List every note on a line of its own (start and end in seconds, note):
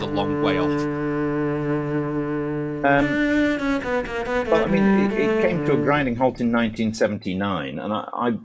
0.00 2.98 D3
3.00 3.59 D4
3.59 3.81 C#4
3.83 4.04 B3
4.06 4.26 A#3
4.26 4.45 B3
4.45 4.67 A3
4.67 5.09 G3
5.09 5.52 A3
5.53 5.96 D3